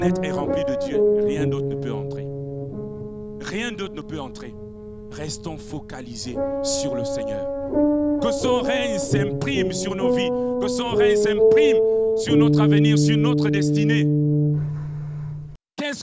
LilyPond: \new Staff \with { instrumentName = "tuba" } { \time 4/4 \tempo 4 = 132 fis4 cis'4 gis4 cis4~ | cis2 gis2~ | gis1~ | gis2 cis'2~ |
cis'4 d'4 cis'8 b8 cis'4 | cis4 fis4 b2 | gis4 a2 d4~ | d1 | }